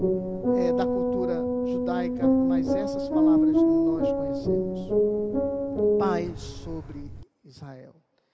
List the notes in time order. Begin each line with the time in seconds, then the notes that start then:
0.00 F#3
0.43 B3
2.21 C4
2.67 C#4
3.11 D#4
3.53 E4
3.99 C#4
4.45 F#3
4.89 G#3
5.33 C#4
5.76 G#3